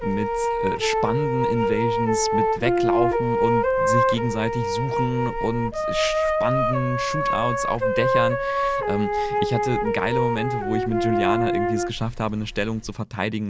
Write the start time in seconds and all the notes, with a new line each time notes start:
0.00 A#4
0.79 A4
1.04 A#4
2.06 A4
2.60 F4
3.11 A#4
3.63 C5
4.16 A#4
5.72 D#5
6.73 C#5
7.80 C5
8.29 C#5
8.81 G#4
9.84 A#4
10.36 G#4
10.61 F#4
10.89 F4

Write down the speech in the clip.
mit äh, spannenden Invasions, mit Weglaufen und sich gegenseitig suchen und spannenden Shootouts auf Dächern. Ähm, ich hatte geile Momente, wo ich mit Juliana irgendwie es geschafft habe, eine Stellung zu verteidigen